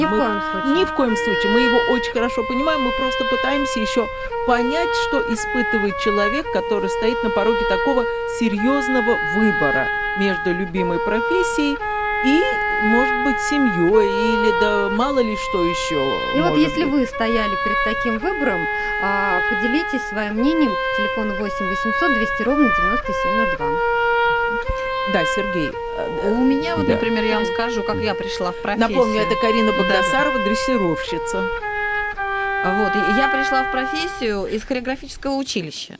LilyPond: \new Staff \with { instrumentName = "oboe" } { \time 4/4 \tempo 4 = 56 dis'4 ais'4 c''2 | ais'4 gis'8 cis''8 ais'2 | gis'2 ais'4 gis'4~ | gis'4 ais'4 c''2 |
cis''4 gis'2 c''4 | cis''4 d''8 c''8 ais'4 c''4 | ais'2. c''4~ | c''4 ais'8 gis'8 g'2 | }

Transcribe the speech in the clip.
Ни в Мы- коем случае. Ни в коем случае. Мы его очень хорошо понимаем. Мы просто пытаемся еще понять, что испытывает человек, который стоит на пороге такого серьезного выбора между любимой профессией и, может быть, семьей или да мало ли что еще. И вот если быть. вы стояли перед таким выбором, а, поделитесь своим мнением по телефону 8 800 200 ровно 9702. Да, Сергей. э, У меня вот, да. например, я вам скажу, как я пришла в профессию. Напомню, это Карина. Богдасарова, дрессировщица. Вот, и я пришла в профессию из хореографического училища.